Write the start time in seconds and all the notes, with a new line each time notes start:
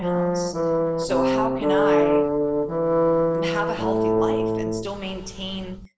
0.00 F3
0.52 E3
1.08 C3
1.59 D3
2.67 E3
3.76 A2